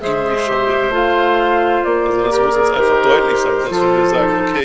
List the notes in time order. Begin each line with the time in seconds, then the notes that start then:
0.00 G#3 G#4 C5 E5
0.46 G4
0.89 A3 F4 F5
1.83 A#3 D5
2.30 G4 A#4
2.52 G#4
2.74 D#3 G4 C5
3.69 F3 F4 A4
4.13 D#4